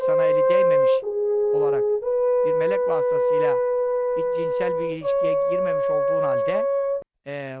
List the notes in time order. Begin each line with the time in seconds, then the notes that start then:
0.00 C5
1.02 G#4
2.01 B4
5.01 C#5